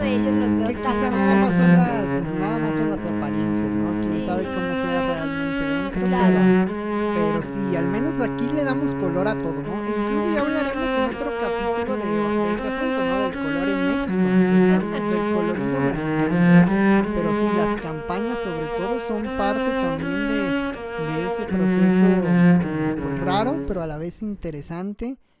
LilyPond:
\new Staff \with { instrumentName = "cello" } { \time 4/4 \tempo 4 = 81 gis,4 gis8 g8 f8 cis8 dis4 | gis,2 c'4 cis'4 | fis4 gis4 cis2~ | cis4 gis4 cis'8 c'8 ais4 |
gis4 c'4 cis'4 fis4 | gis4 cis8 dis8 f8 g8 gis4 | ais2 c'4 cis'4 | ais4 fis4 f8 dis8 cis4 | }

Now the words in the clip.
de ellos los veo que tan quizá nada más son las, nada más son las apariencias, ¿no? Quién sabe cómo sea realmente dentro, pero pero sí, al menos aquí le damos color a todo, ¿no? E incluso ya hablaremos en otro capítulo de, ese asunto, ¿no? Del color en México, del, del colorido mexicano, ¿no? Pero sí, las campañas sobre todo son parte también de, de ese proceso, eh, pues raro, pero a la vez interesante,